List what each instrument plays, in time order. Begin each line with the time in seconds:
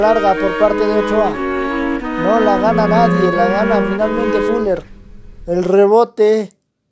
0.00 cello D#4, viola D#4, clarinet A#4, oboe D#5
0.35 oboe C#5
0.65 cello G#3, clarinet G#4, oboe B4
1.32 cello A#3, viola C#4, clarinet F#4, oboe C#5
1.67 clarinet E4
1.99 cello B3, viola B3, clarinet D#4, oboe D#5
2.65 cello F3, clarinet G#4, oboe C#5
3.33 cello G3, viola A#3, clarinet A#4
3.99 cello G#3, viola D#4, clarinet G#4, oboe B4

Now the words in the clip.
larga por parte de Ochoa. No la gana nadie, la gana finalmente Fuller. El rebote